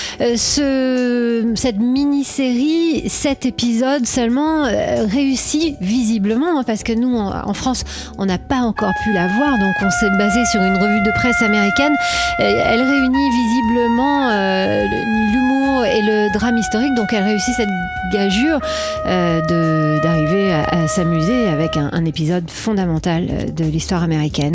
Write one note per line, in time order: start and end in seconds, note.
0.00 8.73 F#5
8.75 9.82 G#5
9.82 13.09 F5
13.12 14.21 A#5
14.21 16.39 G#5
16.40 18.58 F#5
18.60 21.87 D#5